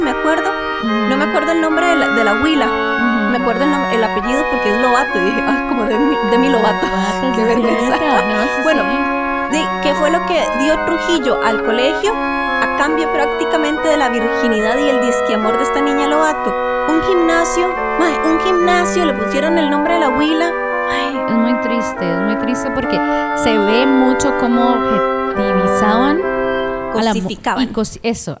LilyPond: <<
  \new Staff \with { instrumentName = "oboe" } { \time 4/4 \tempo 4 = 71 dis''2 f''4 fis''4 | ais''4 gis''2 ais''4~ | ais''4 c'''16 gis''2 ais''8.~ | ais''16 gis''8 fis''8 f''8 fis''8 gis''4 fis''8.~ |
fis''4~ fis''16 e''2 dis''8.~ | dis''4 d''2 g''4~ | g''2. f''4~ | f''4 e''4 d''4 c''4 | }
  \new Staff \with { instrumentName = "trumpet" } { \time 4/4 ais'4 c''4 cis''2~ | cis''4 dis''4 cis''2~ | cis''4 dis''4~ dis''16 cis''4.~ cis''16~ | cis''16 c''4 gis'4 cis''4.~ cis''16~ |
cis''16 dis''2 cis''4 b'8.~ | b'16 c''4.~ c''16 b'4. c''8 | d''4 c''4 ais'8 a'4. | g'1 | }
  \new Staff \with { instrumentName = "trombone" } { \time 4/4 g'4 gis'2 cis'4 | fis'2 f'4 fis'4~ | fis'2~ fis'16 f'4 fis'8 f'16~ | f'16 dis'4 cis'8 dis'8 f'4 fis'8 e'16~ |
e'16 dis'8 cis'8 b4 fis'4.~ fis'16~ | fis'2 g'4 d'4 | g'8 f'8 dis'4 e'4 d'4~ | d'4 c'4 b4 e'4 | }
  \new Staff \with { instrumentName = "bassoon" } { \time 4/4 dis'4 gis4 cis'4 a8 gis8 | fis4 b4 cis'4 ais4 | fis4 b4~ b16 cis'4 fis8.~ | fis16 gis4 cis4 cis'8 c'8 ais8.~ |
ais16 b8 ais8 gis4 ais4 b8.~ | b4 a4 g4. a8 | b4 c'4 cis'4 d'4 | b4 c'4 g4 c4 | }
>>